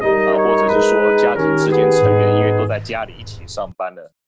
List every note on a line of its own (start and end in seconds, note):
0.00 0.69 G3
0.00 1.35 D#4
0.00 1.00 A#4
0.00 0.34 D#5
0.36 0.68 C#5
0.68 1.35 G#3
0.68 1.35 B4
1.00 1.33 G#4
1.35 2.01 D#3
1.35 1.68 C#4
1.35 2.01 G4
1.35 1.69 A#4
1.68 2.69 B3
1.68 2.72 G#4
2.01 2.68 G#2
2.01 2.69 D#4